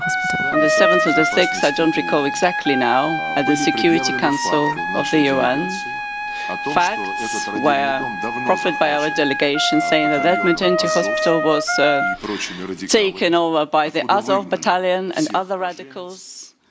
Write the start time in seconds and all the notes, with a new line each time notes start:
0.00 F#5
0.53 D#5
1.06 F5
1.30 F#5
1.56 G#5
2.64 G5
4.21 A#5
4.75 G#5
9.53 F5
10.61 D#5
11.66 F5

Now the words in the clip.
hospital. On the 7th of the 6th, I don't recall exactly now, at the Security Council of the UN, facts were proffered by our delegation saying that that maternity hospital was uh, taken over by the Azov battalion and other radicals.